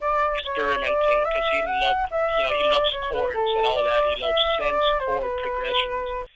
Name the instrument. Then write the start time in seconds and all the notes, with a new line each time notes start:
flute
0.00 D5
0.45 C#5
0.86 D5
1.24 E5
1.66 F#5
2.10 E5
2.48 D5
2.92 C#5
3.12 B4
3.34 A4
3.74 D5
4.21 E5
4.60 D5
4.99 C5
5.20 B4